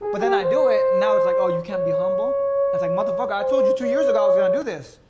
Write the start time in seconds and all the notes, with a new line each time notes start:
0.01 G#4
0.20 G4
0.41 C5
1.68 C#5
3.38 C5
3.79 C#5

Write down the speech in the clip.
But then I do it, and now it's like, oh, you can't be humble. And it's like, motherfucker, I told you two years ago I was gonna do this.